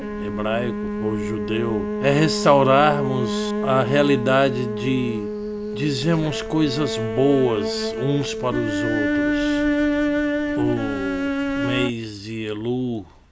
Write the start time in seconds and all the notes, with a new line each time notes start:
0.00 G#3
6.29 A3
8.51 D4
10.77 C#4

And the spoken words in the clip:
hebraico ou judeu é restaurarmos a realidade de dizermos coisas boas uns para os outros. O mês de Elu